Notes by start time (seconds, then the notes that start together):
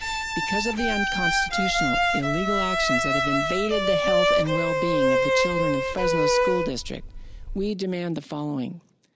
0.00 A5
0.76 G5
1.50 F5
2.22 E5
3.70 D5
4.46 C5
5.96 B4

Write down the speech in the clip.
Because of the unconstitutional, illegal actions that have invaded the health and well-being of the children of Fresno School District, we demand the following.